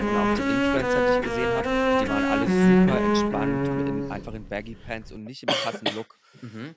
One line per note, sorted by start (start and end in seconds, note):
0.00 0.38 G#3
0.38 0.80 C#4
0.80 1.22 B3
1.25 1.64 A#3
1.64 2.06 C4
2.06 2.46 C#4
2.46 2.88 F#3
2.89 3.31 G#3
3.31 4.14 C#3